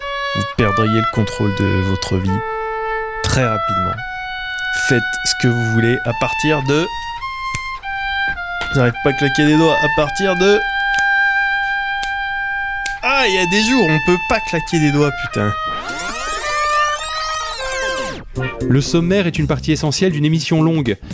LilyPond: \new Staff \with { instrumentName = "oboe" } { \time 4/4 \tempo 4 = 106 cis''4 d''8 e''8 b'2 | a'2 e''4 fis''4~ | fis''2~ fis''8. a''4 ais''16~ | ais''8. c'''4 g''4 f''4 g''16~ |
g''8. a''4 g''2~ g''16~ | g''2. a''4~ | a''2 g''8 f''8 dis''4 | f''8 dis''8 d''4 dis''4 c''4 | }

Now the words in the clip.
vous perdriez le contrôle de votre vie très rapidement. Faites ce que vous voulez à partir de. J'arrive pas à claquer les doigts. À partir de. Ah, il y a des jours, on peut pas claquer des doigts, putain. Le sommaire est une partie essentielle d'une émission longue.